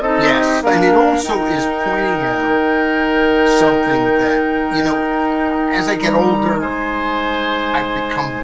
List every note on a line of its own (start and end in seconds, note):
0.00 0.61 C4
0.00 0.62 D#4
0.00 0.32 A4
0.00 0.61 D#5
0.32 0.63 G4
0.61 1.22 A#3
0.61 1.24 D4
0.61 6.60 A#4
0.61 1.23 F5
1.22 2.45 D#4
1.22 8.43 D#4
1.22 5.98 G5
2.46 4.76 D#3
4.76 5.98 D#4
5.98 6.59 G3
5.98 6.59 A#5
6.59 8.42 G#3
6.59 8.43 C5
6.59 8.42 G#5